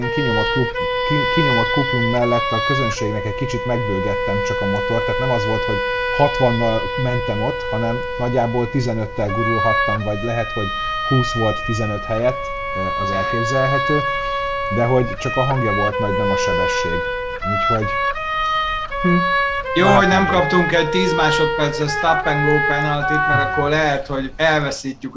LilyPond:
\new Staff \with { instrumentName = "oboe" } { \time 4/4 \tempo 4 = 81 ais'4 b'2 cis''4 | b'1~ | b'1~ | b'8 cis''4 dis''2~ dis''8~ |
dis''8 cis''2.~ cis''8~ | cis''8 dis''8 cis''8 b'2 e''8 | cis''8 dis''4 cis''4 c''8 g'8 gis'8 | ais'4. gis'16 fis'16 gis'4 fis'4 | }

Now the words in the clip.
én kinyomott, klub, ki, kinyomott kuplung mellett a közönségnek egy kicsit megbőgettem csak a motor, tehát nem az volt, hogy 60-nal mentem ott, hanem nagyjából 15-tel gurulhattam, vagy lehet, hogy 20 volt 15 helyett, az elképzelhető, de hogy csak a hangja volt nagy, nem a sebesség. Úgyhogy... Hm. Jó, Na, hát hogy nem mondja. kaptunk egy 10 másodperces stop and go penaltit, mert akkor lehet, hogy elveszítjük